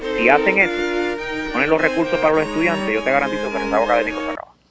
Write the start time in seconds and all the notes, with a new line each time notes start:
0.00 C4 D#4 A4 C5
0.30 A#4
0.59 D4 F4 A#4 F5
1.17 D#4 G5
1.48 D4
1.75 C4 C5 G#5
2.01 A#3 G5
2.33 G#3 C#5 A#5
2.63 G3
2.91 G#3 G#5
3.21 C5
3.48 C#4 A#4
3.81 D#4 C5
4.08 A#3 C#5